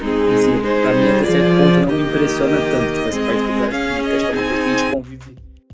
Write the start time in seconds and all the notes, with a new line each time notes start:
0.00 G#3 C4 D#4 G#4
0.62 D#4 G#4 C5
0.93 G3
1.21 F4 D5
1.28 F3
1.86 D#3 A#3 G4 D#5
3.10 G#3 C4 G#4
3.69 C#4 F5
4.03 D#5
4.32 C4 D#4 G#5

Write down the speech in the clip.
não sei, pra mim até certo ponto não me impressiona tanto, tipo, essa parte do gás de pimenta, que acho que é uma coisa que a gente convive